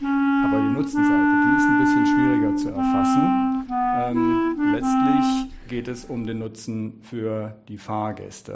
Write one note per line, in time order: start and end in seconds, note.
0.00 0.91 C#4
0.91 2.73 D4
2.73 3.64 C4
3.66 4.11 B3
4.11 4.54 E4
4.54 4.77 D4
4.78 5.46 C4